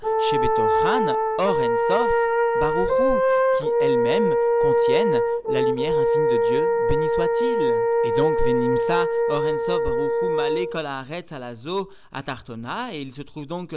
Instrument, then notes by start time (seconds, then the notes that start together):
horn
0.02 A4
1.44 A#4
2.88 C5
3.62 A#4
5.44 A4
5.76 A#4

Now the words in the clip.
chez Betochan, Or Sof, Baruchu, qui elles-mêmes contiennent la lumière infinie de Dieu, béni soit-il. Et donc, Venimsa, Orensov, Baruchu, Male, Kol Alazo, Atartona, et il se trouve donc que